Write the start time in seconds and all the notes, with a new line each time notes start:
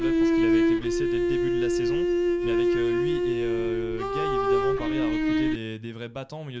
0.00 E4
0.84 F4
3.98 G4
4.79 D#4